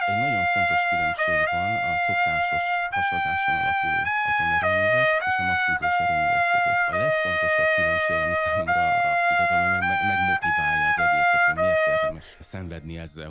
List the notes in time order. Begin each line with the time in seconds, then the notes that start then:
0.00 F5
1.17 D#5
1.46 F5
2.92 G5
4.05 G#5
4.62 D#5
5.20 F#5
5.81 F5
6.92 D#5
8.66 F5
9.81 G5
10.41 G#5
10.97 F5
11.56 D#5